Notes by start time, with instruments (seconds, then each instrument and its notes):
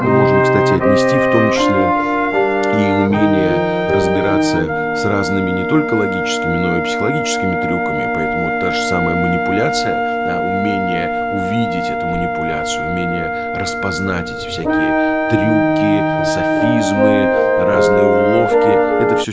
0.00 tuba C3, trombone D#4, horn G4, trumpet C5
0.79 tuba C4, trombone G4, horn C5, trumpet D#5
1.55 tuba D4, trombone F4, trumpet F5
1.95 horn A#4
2.32 tuba G3, trombone D4
3.10 tuba D#3, trombone D#4, trumpet G5
3.49 tuba F3
3.88 tuba G3
4.25 tuba D#3
4.62 tuba A#3, trombone D4, trumpet F5
14.64 tuba D#4, trombone D#4, trumpet G5
15.40 tuba D#3
16.18 tuba D#4
16.57 tuba D4
16.94 tuba C4, horn C5
17.34 tuba A#3
17.72 tuba G#3, trumpet F5
18.48 tuba A#3, trombone D4, horn A#4
18.88 horn G#4